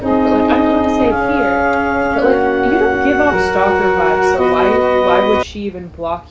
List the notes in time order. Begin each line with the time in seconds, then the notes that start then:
0.00 C4 D#4 G#4 D#5
1.09 C#4 F5
2.19 A#3 F#4 F#5
3.27 F#3 F#4 A#4
4.37 B3 B4 D#5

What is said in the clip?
But like I don't want to say fear, but like you don't give off stalker vibes, so why why would she even block